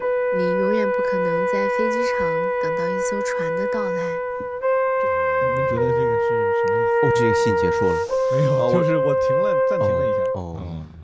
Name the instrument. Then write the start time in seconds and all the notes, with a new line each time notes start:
horn
0.00 B4
4.61 C5
5.76 A#4
8.09 C5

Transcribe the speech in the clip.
你永远不可能在飞机场等到一艘船的到来。这你们觉得这个是什么意思？哦，这个信结束了，没有，就是我停了，暂停了一下。哦嗯，